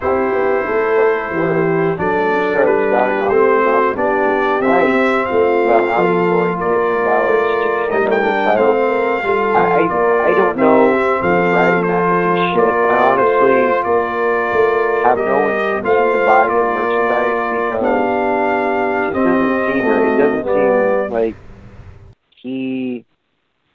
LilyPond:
<<
  \new Staff \with { instrumentName = "trumpet" } { \time 4/4 \tempo 4 = 91 c''2. d''4 | b'4 c''4 d''4 e''4 | f''2 d''2 | dis''16 g''8. f''2 d''4 |
e''4 f''4 c''4 d''4 | c''4 d''2 dis''4 | f''4 d''2 f''4~ | f''4 dis''2 d''4 | }
  \new Staff \with { instrumentName = "horn" } { \time 4/4 g'4 a'4 g'4 a'4~ | a'8 g'4 fis'8 g'2 | f'4 a'4 ais'2~ | ais'4 c''8 ais'8 a'4 ais'8 a'8 |
g'4 a'2 ais'4 | c''4 ais'2. | c''4 ais'2 g'4~ | g'2 fis'4 g'4 | }
  \new Staff \with { instrumentName = "trombone" } { \time 4/4 e'2. d'4~ | d'4 c'4 d'4 c'4~ | c'4 f'2. | dis'8 d'8 c'4 f'2 |
c'2 f'2~ | f'2. g'4 | f'2. d'4~ | d'4 c'4 a4 b4 | }
  \new Staff \with { instrumentName = "tuba" } { \time 4/4 c'8 b8 a4 e4 fis4 | g4 a4 b4 c'4 | a4 f4 ais4 a4 | g4 a4 g8 f8 ais4 |
c'4 f2 ais4 | a4 ais4 a4 g4 | a4 ais2 b4~ | b4 c'2 g4 | }
>>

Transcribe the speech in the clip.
have a clue who you fucking were, and you started spouting off at the mouth like you did tonight, about how you're going to get Finn Balor and to just hand over the title. I I, I don't know who's writing McAfee shit. I honestly have no intention to buy his merchandise because it just doesn't seem right. It doesn't seem like he